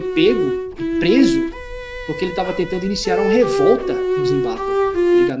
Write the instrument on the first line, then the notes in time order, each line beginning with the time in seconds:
viola
0.00 F#4
0.78 E4
1.52 B4
3.04 A4
3.41 G4
3.80 F#4
4.56 G4
4.94 F4